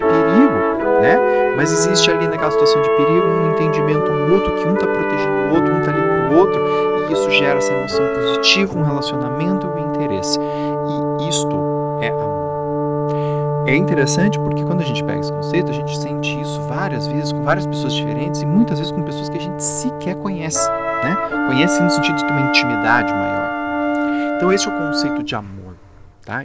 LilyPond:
<<
  \new Staff \with { instrumentName = "trumpet" } { \time 4/4 \tempo 4 = 76 a'4 b'2 cis''4~ | cis''4 d''4 b'4 a'4 | d''4 e''2 fis''4~ | fis''1~ |
fis''1~ | fis''1~ | fis''2 e''4 f''4~ | f''1 | }
  \new Staff \with { instrumentName = "horn" } { \time 4/4 e'4. fis'8 gis'4 a'4~ | a'2~ a'8 g'8 fis'8 g'8 | a'4 b'4 a'2~ | a'1~ |
a'1~ | a'1~ | a'1~ | a'1 | }
  \new Staff \with { instrumentName = "trombone" } { \time 4/4 cis'4 b4 e'2~ | e'4 d'2.~ | d'2 cis'4 d'4~ | d'1~ |
d'1~ | d'1~ | d'2 e'4 d'4~ | d'1 | }
  \new Staff \with { instrumentName = "tuba" } { \time 4/4 a4 gis4 e4 a4 | g4 fis4 g4 d8 e8 | fis4 g4 a4 d4~ | d1~ |
d1~ | d1~ | d2 cis'4 d'4~ | d'1 | }
>>